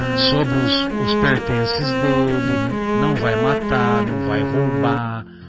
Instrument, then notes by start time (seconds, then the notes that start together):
cello
0.00 C4
0.45 C#4
0.90 G#3
1.38 A#3
1.81 C4
2.31 C#4
2.70 G#3
3.19 A3
3.61 G#3
4.09 C#3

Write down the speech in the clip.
sobre os, os pertences dele, Uhum. não vai matar, não vai roubar,